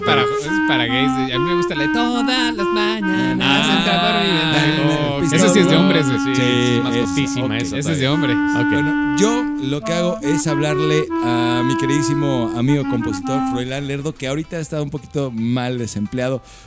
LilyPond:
\new Staff \with { instrumentName = "clarinet" } { \time 4/4 \tempo 4 = 141 gis'4 dis'4 c'4 f'4 | dis'4 cis'8 dis'8 f'4 dis'4 | cis'8 c'8 ais4 dis'2 | cis'1~ |
cis'2. d'4~ | d'2. a4 | d'8 e'8 fis'4 e'2~ | e'4.~ e'16 d'16 cis'8 dis'16 cis'16 c'4 | }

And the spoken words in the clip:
para, es para gays. A mí me gusta la de todas las mañanas. Ah, ventana. oh, Esa sí es de hombres, güey. Sí, Sí, es más es- cortísima ok. esa. Esa es de hombres. Ok. Bueno, yo lo que hago es hablarle a mi queridísimo amigo compositor Froilán Lerdo, que ahorita ha estado un poquito mal desempleado